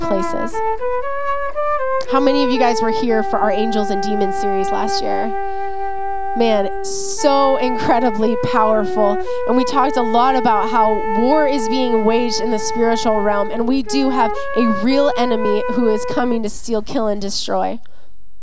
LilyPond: \new Staff \with { instrumentName = "flute" } { \time 4/4 \tempo 4 = 117 e'4 a'8 b'8 cis''4 d''8 c''8 | b'4 a'4 g'2~ | g'1~ | g'2 a'2 |
b'4 fis'4 b'4 a'4~ | a'1~ | a'2. gis'4 | cis''4 b'2. | }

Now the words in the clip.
places." How many of you guys were here for our Angels and Demons series last year? Man, so incredibly powerful. And we talked a lot about how war is being waged in the spiritual realm, and we do have a real enemy who is coming to steal, kill, and destroy.